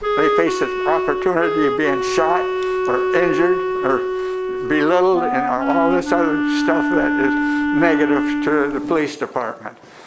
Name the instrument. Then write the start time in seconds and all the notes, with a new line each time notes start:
clarinet
0.01 G#4
0.44 F#4
1.37 G#4
1.81 F#4
5.11 B3
5.56 C#4
6.02 D4